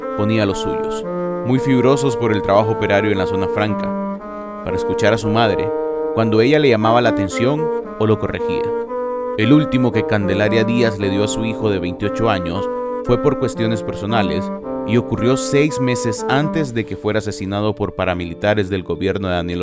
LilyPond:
\new Staff \with { instrumentName = "bassoon" } { \time 4/4 \tempo 4 = 115 c'4 a4 f4 ais4~ | ais4 a4 ais4 g4 | gis4 ais4 dis2~ | dis4 dis'8 d'8 c'8 ais8 gis4 |
ais4 b4 c'4 dis8 f8 | g4 c2 c'4 | b4 c'4 f4 g4 | c4 c'4 b4 a8 g8 | }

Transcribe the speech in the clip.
ponía los suyos, muy fibrosos por el trabajo operario en la zona franca, para escuchar a su madre cuando ella le llamaba la atención o lo corregía. El último que Candelaria Díaz le dio a su hijo de 28 años fue por cuestiones personales y ocurrió seis meses antes de que fuera asesinado por paramilitares del gobierno de Daniel